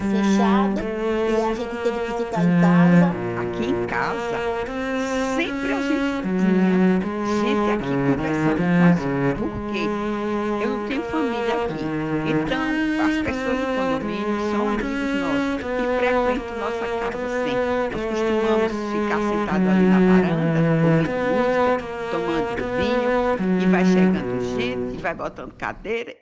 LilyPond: \new Staff \with { instrumentName = "cello" } { \time 4/4 \tempo 4 = 77 g4 a4 ais4 f4 | ais,4 ais4 c'4 cis'4 | fis4 gis4 cis8 dis8 f8 cis8 | gis2 ais4 dis4 |
dis'4 c'4 gis4 cis'4 | b4 ais4 b4 a4 | gis4 fis4 e4 b4 | ais4 b4 fis4 b,4 | }